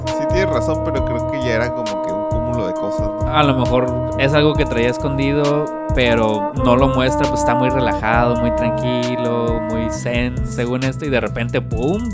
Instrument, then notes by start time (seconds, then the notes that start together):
trombone
0.00 D#4
6.03 D4
6.54 C4
7.03 D4
8.02 D#4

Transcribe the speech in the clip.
sí, tienes razón, pero creo que ya era como que un cúmulo de cosas, ¿no? a lo mejor es algo que traía escondido, pero no lo muestra, pues está muy relajado, muy tranquilo, muy zen, según esto, y de repente, ¡pum!